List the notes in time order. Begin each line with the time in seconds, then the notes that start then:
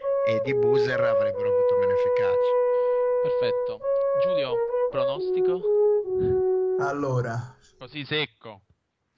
0.00 C#5
0.45 G#4
0.89 C#5
1.34 B4
3.80 C#5
4.48 A#4
4.69 B4
4.92 C#5
5.15 F#4
5.60 G#4
6.04 F#4